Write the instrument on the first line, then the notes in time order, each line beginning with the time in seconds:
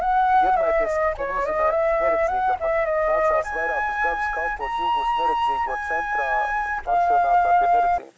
flute
0.00 F#5
0.56 E5
0.85 D#5
1.17 C#5
1.45 D#5
1.71 E5
2.28 F#5
2.59 E5
2.85 D#5
3.43 G#5
4.59 A#5
5.66 G#5
6.85 F5